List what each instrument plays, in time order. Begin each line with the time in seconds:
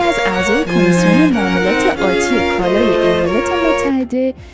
0.00 cello A#3, viola A#4, violin C#5 F5
0.32 violin F#5
0.65 cello F3, viola F4, violin C5 G#5
0.97 viola D#4
1.31 cello A#3, viola C#4, violin A#4 F#5
1.61 cello C4, viola D#4
1.93 cello C#4, viola F4, violin G#4 F5
2.31 violin A#4
2.61 cello A3, violin C5 D#5
3.24 cello A#3, violin A#4 C#5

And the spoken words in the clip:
از اعضای کمیسیون معاملات آتی کالای ایالات متحده